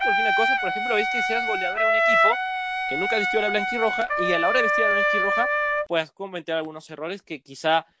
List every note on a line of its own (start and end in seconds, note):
0.00 0.58 G5
0.58 1.76 F#5
1.76 2.31 E5
2.31 4.08 F#5
4.09 5.85 D5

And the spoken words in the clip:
Porque una cosa, por ejemplo, es que seas goleador en un equipo que nunca vestido la blanquirroja y a la hora de vestir la blanquirroja puedas cometer algunos errores que quizá